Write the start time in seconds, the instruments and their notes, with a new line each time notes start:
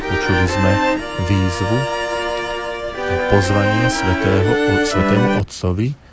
0.00 cello D#4 G4, violin A#4 G5
0.24 cello D4 F4
0.46 cello C4 D#4, violin C5 A5
0.96 cello A#3 F4, violin D5 A#5
2.94 cello B3 G4, violin G5
3.20 cello F4
3.40 cello C4 D#4, violin C5
3.91 cello C#4 E4, violin A#4
4.19 violin A4
4.42 cello D4, violin F#5
4.90 cello G3, violin B4 E5
5.16 violin F#5
5.27 violin G5